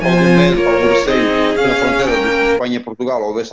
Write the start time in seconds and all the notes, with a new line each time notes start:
0.00 F3 F4 C5 G#5
0.55 A#3 A#4 C#5
1.05 C4 D#4 G#4 D#5
1.55 C#4 F5
2.06 A#3 A#4 G5